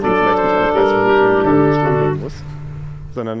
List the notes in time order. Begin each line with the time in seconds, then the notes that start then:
0.00 F#3 D4 A4 D5
0.36 C5
0.72 G3 A#4
1.06 G4
1.44 D3 A4
1.81 F#4